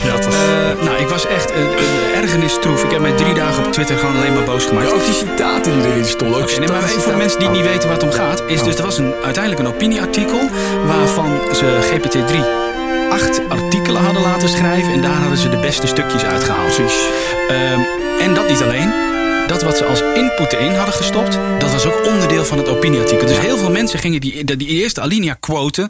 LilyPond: <<
  \new Staff \with { instrumentName = "violin" } { \time 4/4 \tempo 4 = 80 d''4 dis''4 f''4 d''4 | dis''4 f''4 dis''4 f''8 dis''8 | d''1~ | d''4. dis''16 f''16 dis''4 f''4 |
g''2 a''2~ | a''4 g''2 a''4 | ais''4 a''8 g''8 f''2 | e''2 d''2 | }
  \new Staff \with { instrumentName = "violin" } { \time 4/4 b'4 c''2 ais'4~ | ais'4. gis'8 g'4 f'4~ | f'1~ | f'2 ais'4 c''4 |
d''4 c''2.~ | c''8 d''8 e''4 c''2 | d''4 e''4 d''2~ | d''4 cis''4 a'2 | }
  \new Staff \with { instrumentName = "viola" } { \time 4/4 g'2 f'2 | ais8 c'8 d'4 dis'4 c'4 | ais1~ | ais4 c'4 g'4 f'4~ |
f'4 e'4 f'2~ | f'4 g'2 f'4~ | f'4 e'4 a'4 ais'4~ | ais'4 a'8 g'8 f'2 | }
  \new Staff \with { instrumentName = "cello" } { \time 4/4 g4 c'8 ais8 a4 ais8 gis8 | g8 gis8 ais4 c'4 a4 | ais2 ais,2 | ais4 a4 g4 a4 |
ais4 c'4 f2~ | f4 c4 e'4 f'4 | d'4 cis'4 d'4 ais4 | g4 a4 d2 | }
>>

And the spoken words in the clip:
Ja. Dat was, Eh, ja. Nou, ik was echt uh, ergernis troef. Ik heb mij drie dagen op Twitter gewoon alleen maar boos gemaakt. Ja, ook die citaten die erin stonden. Ook Oké, nee, maar even voor de mensen die Oh. niet weten waar het om gaat. Is dus, er was een, uiteindelijk een opinieartikel waarvan ze GPT-3 acht artikelen hadden laten schrijven. En daar hadden ze de beste stukjes uitgehaald. Precies. Ehm, en dat niet alleen. Dat wat ze als input erin hadden gestopt, dat was ook onderdeel van het opinieartikel. Dus heel veel mensen gingen die, die eerste alinea quoten.